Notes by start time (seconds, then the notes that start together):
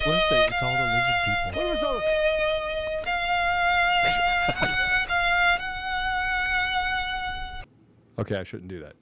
0.00 D#5
0.50 F5
1.53 D#5
3.05 F5
4.55 F#5
5.08 F5
5.58 F#5